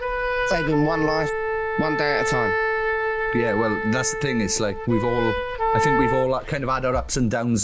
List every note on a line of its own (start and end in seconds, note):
0.00 0.70 B4
0.70 4.89 A4
4.89 5.58 B4
5.58 6.28 A4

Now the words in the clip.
Saving one life, one day at a time. Yeah, well, that's the thing. It's like we've all, I think we've all kind of had our ups and downs